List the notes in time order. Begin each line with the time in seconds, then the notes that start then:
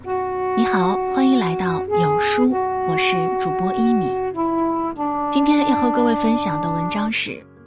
0.04 F#4
1.87 G#4
2.47 F#4
4.32 E4
4.93 D4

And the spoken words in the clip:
你好，欢迎来到有书，我是主播一米。今天要和各位分享的文章是：